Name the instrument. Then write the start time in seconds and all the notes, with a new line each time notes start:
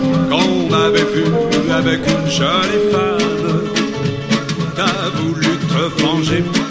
tuba
0.00 C4
0.67 G#3
1.31 A#3
1.66 C4
2.01 C#4
2.66 G#3
3.96 C#3
5.94 D#3
6.29 F3